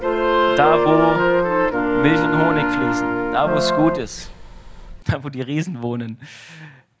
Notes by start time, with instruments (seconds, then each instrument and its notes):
0.00 bassoon A3, clarinet F4, oboe C5, flute C5
0.60 bassoon A#3, flute D5
0.89 oboe A#4
1.14 bassoon F3, flute C5
1.43 clarinet D#4, oboe A4
1.70 bassoon A#2, clarinet D4, oboe F4, flute A#4
3.40 bassoon F3, clarinet A3, flute C5